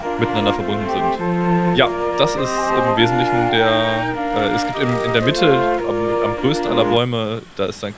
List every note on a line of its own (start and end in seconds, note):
0.00 0.59 A#3
0.00 0.59 D4
0.00 0.87 F4
0.00 0.59 A#4
0.59 1.19 A3
0.59 1.18 C4
0.59 1.78 C5
0.87 1.16 G4
1.18 1.78 F3
1.18 2.36 F4
1.18 1.78 A4
1.79 2.38 A#3
1.79 2.37 A#4
1.79 2.38 D5
2.36 2.97 C4
2.36 2.95 G4
2.36 2.96 C5
2.36 2.97 D#5
2.97 3.55 D4
2.97 3.57 F4
2.97 5.19 A#4
2.97 3.55 F5
3.55 4.14 D#4
3.55 4.15 D#4
3.55 4.14 G5
4.14 5.18 A#3
4.14 4.73 D4
4.14 4.73 F5
4.73 5.17 G4
4.73 5.32 D#5
5.20 5.79 A3
5.20 6.37 F4
5.20 5.78 C5
5.35 5.80 F5
5.78 6.67 A#3
5.78 6.37 A#4
5.84 6.37 D5
6.37 6.96 D4
6.37 6.97 F4
6.37 6.96 A#4
6.67 6.97 G#3